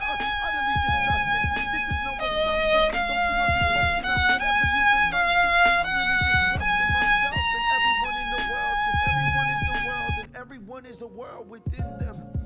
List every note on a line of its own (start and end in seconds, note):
0.00 2.19 G#5
2.19 2.92 D#5
2.92 4.02 F5
4.03 4.39 F#5
4.39 5.12 G#5
5.12 5.83 F5
5.83 6.57 F#5
6.60 7.32 G#5
7.32 8.04 A#5
8.04 10.23 G#5